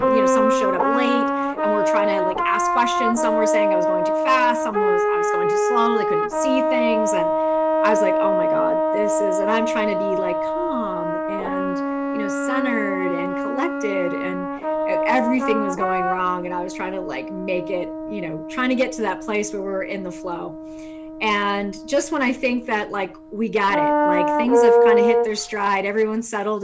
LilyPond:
\new Staff \with { instrumentName = "trombone" } { \time 4/4 \tempo 4 = 76 c'4 cis'4 dis'4 f'4 | dis'2 gis'2 | dis'1~ | dis'2~ dis'8 cis'4.~ |
cis'2~ cis'8 dis'4 cis'8 | fis'8 dis'2.~ dis'8~ | dis'1~ | dis'2 d'4 ais4 | }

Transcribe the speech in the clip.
you know some showed up late and we're trying to like ask questions. Some were saying i was going too fast. Some was i was going too slow. They couldn't see things. And i was like oh my god this is and i'm trying to be like calm and you know centered and collected. And everything was going wrong and i was trying to like make it you know trying to get to that place where we are in the flow. And just when i think that like we got it like things have kind of hit their stride everyone's settled